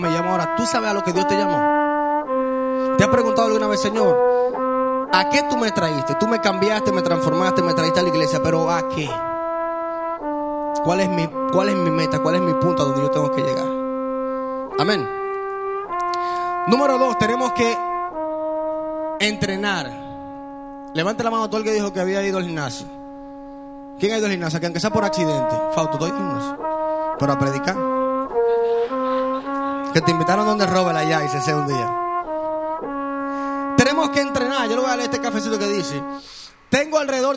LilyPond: \new Staff \with { instrumentName = "trombone" } { \time 4/4 \tempo 4 = 53 e'4 d'4 c'4. b8 | c'8 d'8 e'4 c'2 | e'4 d'4 c'2~ | c'4 g'4 f'2 |
dis'4 cis'2.~ | cis'2 dis'4 cis'8 dis'8 | cis'8 c'8 ais8 c'8 cis'8 f'8 fis'4 | f'8 dis'8 cis'2. | }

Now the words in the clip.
me llamó. Ahora, ¿tú sabes a lo que Dios te llamó? ¿Te has preguntado alguna vez, Señor, ¿a qué tú me traíste? Tú me cambiaste, me transformaste, me traíste a la iglesia, pero ¿a qué? ¿Cuál es mi, cuál es mi meta? ¿Cuál es mi punto a donde yo tengo que llegar? Amén. Número dos, tenemos que Entrenar. Levante la mano todo el que dijo que había ido al gimnasio. ¿Quién ha ido al gimnasio? Que aunque sea por accidente. Fausto, ¿tú has ido al gimnasio? Pero a predicar. Que te invitaron donde Robert allá y se sea un día. Tenemos que entrenar. Yo le voy a leer este cafecito que dice. Tengo alrededor